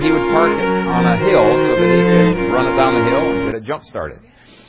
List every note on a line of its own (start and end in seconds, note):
0.00 0.29 A#3
0.00 1.16 C#4
0.00 0.57 F4
0.00 1.19 A#4
0.29 0.58 G#3
0.57 0.88 F#3
0.57 1.74 A#4
0.88 1.17 F3
1.16 1.76 D#3
1.16 1.75 F#4
1.16 2.33 C5
1.76 2.34 F3
1.76 2.05 F4
1.76 2.36 A4
2.05 2.34 D#4
2.33 3.52 A#2
2.33 3.52 C#4
2.33 3.52 F4
2.33 3.51 A#4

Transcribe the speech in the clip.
he would park it on a hill so that he could run it down the hill and get it jump started.